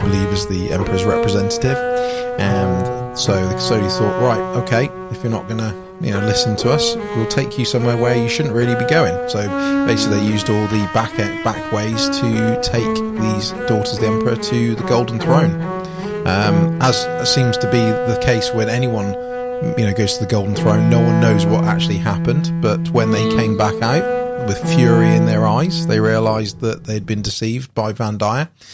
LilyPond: \new Staff \with { instrumentName = "double bass" } { \time 4/4 \tempo 4 = 73 gis4 ais4 b4 b,4 | fis2.~ fis8 b8 | ais8 gis4 ais4 b4 cis'8~ | cis'8 dis'4 e'8 dis'8 cis'8 b8 a8 |
fis8 b8 a8 gis8 fis8 e8 fis8 gis8 | e8 b2.~ b8~ | b4 e2. | a4 b4 e2 | }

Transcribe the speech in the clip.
believe is the emperor's representative. And so the custodian thought, right, okay, if you're not going to, you know, listen to us, we'll take you somewhere where you shouldn't really be going. So basically, they used all the back back ways to take these daughters of the emperor to the golden throne. Um, as seems to be the case when anyone, you know, goes to the golden throne, no one knows what actually happened. But when they came back out, with fury in their eyes. They realized that they'd been deceived by Vandire